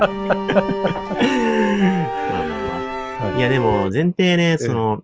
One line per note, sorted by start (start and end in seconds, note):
0.00 1.06 G3
0.00 1.09 G4
0.00 1.43 D5
0.00 1.06 A#5
1.06 1.77 D4
1.06 1.79 F#4
1.06 1.76 A5
1.43 1.77 C5
1.77 2.12 D#4
1.77 3.20 G4
1.77 2.47 A#4
1.77 2.47 G5
2.14 2.49 D4
2.47 3.19 C4
2.47 3.18 E5
2.47 3.89 A5
3.20 3.89 D4
3.20 3.89 F#4
3.20 3.54 D5
3.54 3.89 C5